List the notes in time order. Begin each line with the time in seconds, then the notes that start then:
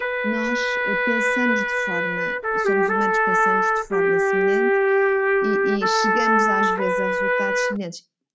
0.00 B4
2.43 A4
2.65 G4
2.88 A4
3.91 G4
5.81 A4
6.78 B4